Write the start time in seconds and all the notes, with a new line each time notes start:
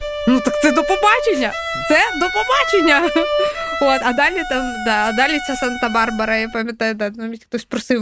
0.00 D5
1.50 E5
2.02 F#5
2.51 E5
3.02 D5
3.54 E5
4.05 F#5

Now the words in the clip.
Ну так це до побачення. Це до побачення. От, А далі там, да, а далі ця Санта-Барбара, я пам'ятаю, да, навіть хтось просив